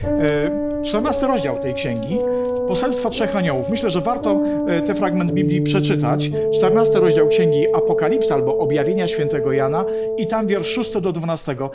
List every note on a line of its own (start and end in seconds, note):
0.02 1.05 D4
1.05 2.10 C#4
2.10 3.15 B3
3.16 4.21 C#4
4.22 5.27 D4
5.28 6.31 D3
6.31 11.04 A3